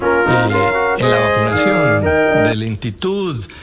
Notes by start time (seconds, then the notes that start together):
0.00 A#3 C#4 F4 A#4
0.25 C4 D#4
0.49 C#4 F4 A#4 F5
0.74 F#4
0.99 G#3 G#4 C5 D#5
1.50 D#3 D5 F5
2.01 D#4 A#4 D#5 G5
2.27 D4